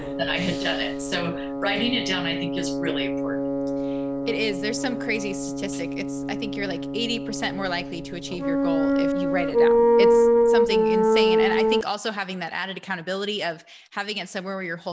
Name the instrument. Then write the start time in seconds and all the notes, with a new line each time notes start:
bassoon
0.00 C#3
8.37 C#4
9.52 A#3
10.67 A3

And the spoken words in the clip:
that I had done it. So writing it down, I think, is really important. It is. There's some crazy statistic. It's, I think you're like 80% more likely to achieve your goal if you write it down. It's something insane. And I think also having that added accountability of having it somewhere where your whole